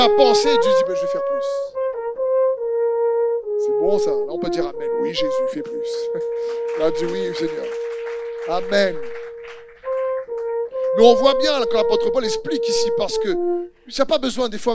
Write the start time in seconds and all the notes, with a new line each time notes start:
0.00 G#4
0.43 A#4
0.62 C5
0.83 C#5
1.73 C5
1.94 A#4
2.16 C5
2.57 A#4
3.42 G#4
4.29 F4
4.73 A#4
5.14 C5
5.56 A#4
9.83 C5
10.28 A#4
10.71 C5
11.56 A#4
12.21 A4
12.44 A#4
13.09 A4
13.28 F4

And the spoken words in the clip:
as pensé et Dieu dit, ben, je vais faire plus. C'est bon ça. Là, on peut dire Amen. Oui, Jésus, fais plus. Là, dit oui, Seigneur. Amen. Mais on voit bien quand l'apôtre Paul explique ici, parce que ça n'a pas besoin des fois